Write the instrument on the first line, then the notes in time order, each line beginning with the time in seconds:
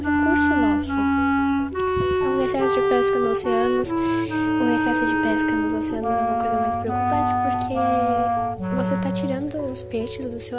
clarinet
0.00 D4
0.85 C#4
1.71 F#4
2.57 G4
3.41 F#4
3.85 E4
4.27 D#4
5.99 A#3
6.85 B3
7.71 A#3
8.56 F#3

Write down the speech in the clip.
recurso nosso. Os excessos de pesca nos oceanos, o excesso de pesca nos oceanos é uma coisa muito preocupante porque você está tirando os peixes do seu